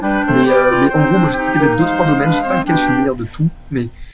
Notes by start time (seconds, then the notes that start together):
0.00 G3 D4 B4 G5
0.26 A3 C5
0.43 B3 G4 D5
0.68 F4
0.89 C4 D#4 C5
1.12 D4
1.31 D#4 G4
1.58 A#3
1.76 G#3 C5 F5
2.21 D4 B4
2.43 C4 C5
2.64 B2 D4 G4 G5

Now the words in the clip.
Mais, euh, mais en gros, moi, je vais citer peut-être deux, trois domaines. Je sais pas lequel je suis le meilleur de tout, mais